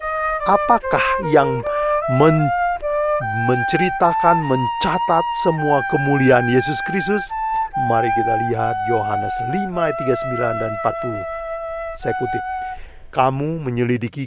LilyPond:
\new Staff \with { instrumentName = "flute" } { \time 4/4 \tempo 4 = 150 dis''4 d''4 c''4 ais'4 | d''4 e''4 f''4 d''4 | g''2 a''4 ais''4~ | ais''2 g''2~ |
g''2~ g''16 a''4 g''8.~ | g''4~ g''16 fis''2~ fis''8.~ | fis''16 e''2.~ e''8.~ | e''2 fis''2 | }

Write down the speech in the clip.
Apakah yang men menceritakan, mencatat semua kemuliaan Yesus Kristus? Mari kita lihat Yohanes 5 ayat 39 dan 40. Saya kutip, kamu menyelidiki